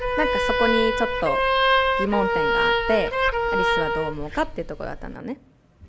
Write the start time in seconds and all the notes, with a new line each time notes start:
0.00 B4
1.24 C5
2.11 A#4
3.11 C5
3.32 A#4